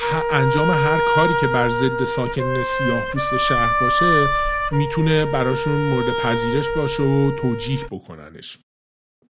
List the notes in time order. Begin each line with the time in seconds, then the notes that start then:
0.00 A#4
2.37 C5
3.15 D5
4.71 A#4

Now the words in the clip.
انجام هر کاری که بر ضد ساکن سیاه پوست شهر باشه می‌تونه براشون مورد پذیرش باشه و توجیه بکننش.